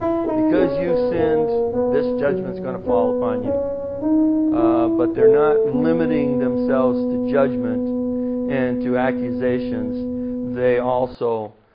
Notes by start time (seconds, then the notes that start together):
0.01 E4
0.26 D#4
0.59 C#4
0.86 B3
1.17 A#3
1.72 B3
2.26 F#3
2.86 B3
3.44 C#4
4.01 D#4
4.57 E4
5.17 A3
5.71 B3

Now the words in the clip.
Because you sinned, this judgment's going to fall upon you. Uh, but they're not limiting themselves to judgment and to accusations. They also